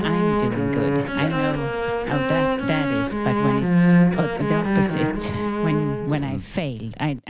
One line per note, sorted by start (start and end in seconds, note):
0.00 0.51 G#3
0.55 1.06 C#3
1.07 1.31 C#4
1.31 1.54 C4
1.54 2.06 A#3
2.09 2.59 C4
2.59 3.10 C#4
3.10 3.62 G#3
3.62 4.13 F3
4.14 4.40 A#3
4.40 4.65 G#3
4.65 4.89 G3
4.89 5.14 D#3
5.14 6.16 G#3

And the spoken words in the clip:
I'm doing good. I know how that that is. But when it's the opposite, when when Mm. I failed, I